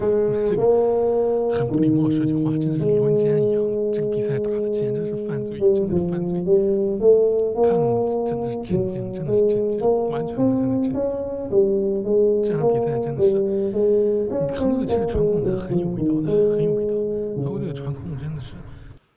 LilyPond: \new Staff \with { instrumentName = "tuba" } { \time 4/4 \tempo 4 = 107 gis4 ais2 dis4~ | dis4 gis2.~ | gis2 g8 f4 g8~ | g8 a4 ais2 fis8~ |
fis8 gis4 ais4 c'4 cis'8~ | cis'8 g4 gis4 ais4 g8~ | g8 gis4 cis'8 c'8 ais8 gis8 fis8 | f8 dis8 gis2 cis4 | }